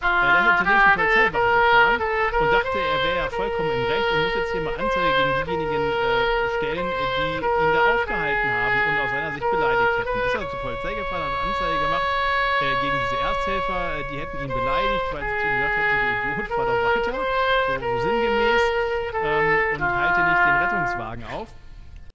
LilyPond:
\new Staff \with { instrumentName = "oboe" } { \time 4/4 \tempo 4 = 91 f'4 g'8 a'8 ais'4 a'8 ais'8 | c''4 ais'2~ ais'16 c''8.~ | c''16 ais'2 c''4 ais'8.~ | ais'16 gis'2 ais'4 b'8 cis''16~ |
cis''1~ | cis''2 c''4 gis'4~ | gis'4 ais'4 c''4 ais'4~ | ais'4 a'4 f'2 | }